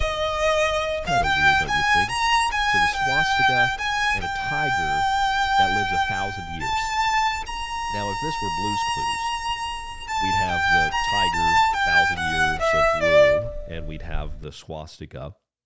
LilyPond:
\new Staff \with { instrumentName = "violin" } { \time 4/4 \tempo 4 = 143 dis''2~ dis''8 f''8 g''4 | gis''4 ais''4 gis''4 g''4~ | g''4 gis''4 g''2~ | g''2.~ g''8. a''16~ |
a''4.~ a''16 ais''2~ ais''16~ | ais''1 | a''4 g''4 ais''4 a''4 | g''4 fis''4 e''4 d''4 | }